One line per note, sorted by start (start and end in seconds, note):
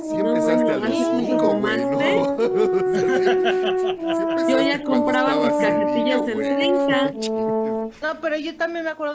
0.00 0.79 D#4
0.83 1.22 E4
1.22 1.61 D#4
1.63 2.40 C#4
2.40 3.97 F#4
3.97 4.76 E4
4.77 6.34 D4
6.34 7.12 C#4
7.12 7.91 A3